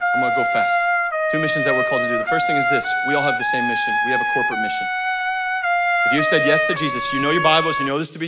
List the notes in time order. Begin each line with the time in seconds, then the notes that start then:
0.00 F5
1.11 D#5
2.26 F5
2.83 F#5
3.39 G#5
4.51 F#5
5.62 F5
6.17 D#5
6.75 C#5